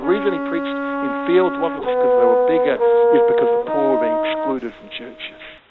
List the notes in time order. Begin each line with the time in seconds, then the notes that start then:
0.00 C#4
1.84 B3
2.76 A#3
3.66 D#4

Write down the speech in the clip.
reason he preached in fields wasn't just because they were bigger, is because the poor were being excluded from churches.